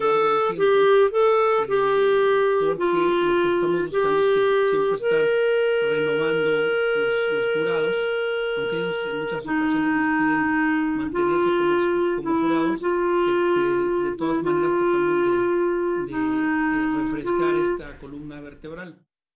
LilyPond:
\new Staff \with { instrumentName = "clarinet" } { \time 4/4 \tempo 4 = 108 a'4 g'4 a'4 g'4~ | g'4 f'2 g'4~ | g'4 ais'2.~ | ais'1~ |
ais'4 dis'2. | f'2 e'4 f'4~ | f'4. e'8 f'2~ | f'4 dis'2 f'4 | }